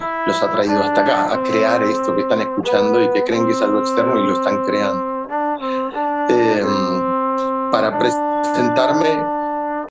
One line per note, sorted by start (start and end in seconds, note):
0.00 0.66 E4
0.67 1.31 D4
1.31 2.63 C4
2.64 3.30 B3
3.33 5.29 C4
5.29 5.59 D4
5.59 5.92 C4
5.93 6.59 D4
6.60 7.90 C4
7.90 9.88 D4